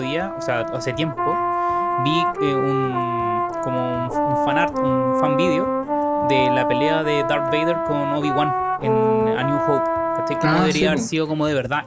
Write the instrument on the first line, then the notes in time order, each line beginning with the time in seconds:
trombone
0.00 E4
1.17 F4
2.34 G4
2.93 F4
3.50 E4
4.12 D4
4.71 C4
5.86 D4
7.02 E4
8.20 F#4
8.83 A3
9.39 E4